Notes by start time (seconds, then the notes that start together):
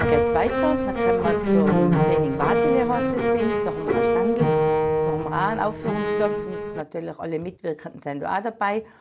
0.00 A#3
0.49 C4
0.95 A#3
1.23 G#3
1.44 G3
1.70 F3
1.93 D#3
2.45 A#3
2.93 C4
3.19 A#3
3.39 G#3
3.92 A#3
4.40 D#3
5.85 G#3